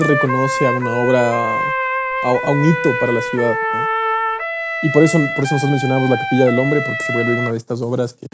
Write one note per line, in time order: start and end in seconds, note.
0.00 0.26 D5
0.28 0.79 C5
0.80 1.31 B4
1.31 2.33 C5
2.33 3.37 B4
3.37 4.39 A4
4.39 5.42 E5
5.44 6.47 G5
6.47 7.50 E5